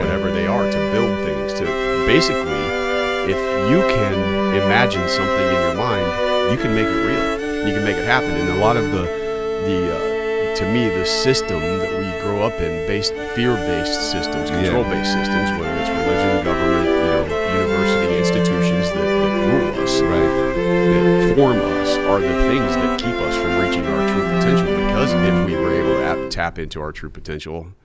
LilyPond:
<<
  \new Staff \with { instrumentName = "violin" } { \time 4/4 \tempo 4 = 73 d''2 e''4 f''4 | e''4 d''4 e''4 d''4 | e''4 fis''2 e''4~ | e''1 |
fis''2 g''4 f''4 | e''8 d''8 e''8 f''8 d''2 | c''2 d''4 e''4 | f''4 e''4 d''4 c''4 | }
  \new Staff \with { instrumentName = "violin" } { \time 4/4 b'2 c''4 d''4 | c''4 b'4 c''4 b'4 | a'1~ | a'1~ |
a'2 b'4 a'4 | g'4 c''2 b'4 | g'4 a'4 g'2 | f'4 g'4. f'8 e'4 | }
  \new Staff \with { instrumentName = "viola" } { \time 4/4 g'1~ | g'2.~ g'8 fis'8 | e'4 d'2 cis'4~ | cis'1 |
d'2. c'8 d'8 | e'4 a'2 g'8 f'8 | e'4 f'4 d'4 c'8 b8 | c'2 b4 g4 | }
  \new Staff \with { instrumentName = "cello" } { \time 4/4 g2 c'4 b4 | c'4 g4 c'4 b4 | cis'4 d'4 d4 a4~ | a1 |
d'4 a4 g4 a8 b8 | c'8 b8 a8 g8 f4 g4 | c4 f4 b4 c'4 | a4 g8 f8 g8 f,8 c4 | }
>>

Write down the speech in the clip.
whatever they are, to build things, to basically, if you can imagine something in your mind, you can make it real and you can make it happen. And a lot of the, the, uh, to me, the system that we grow up in, based fear-based systems, control-based systems, whether it's religion, government, you know, university institutions that that rule us, right. that form us are the things that keep us from reaching our true potential. Because if we were able to ap- tap into our true potential,